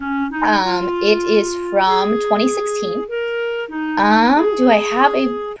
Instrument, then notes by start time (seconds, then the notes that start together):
clarinet
0.00 C#4
0.30 D#4
0.63 F4
1.85 G#4
3.08 A#4
3.68 D#4
4.35 G#4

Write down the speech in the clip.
Um it is from 2016. Um do I have a